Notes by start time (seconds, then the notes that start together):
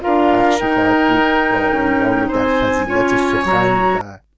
0.00 D4 F4 A#4 F5
0.58 D#4 G5
1.72 C#4
2.27 C4 C5 G#5
2.86 C#4 F4 C#5
3.44 F#3 F#4 A#5